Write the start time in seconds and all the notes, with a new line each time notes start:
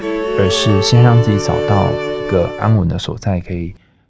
0.00 A3 E4 A4 C#5
0.23 F#4
0.47 G4
0.92 D3 F#4 D5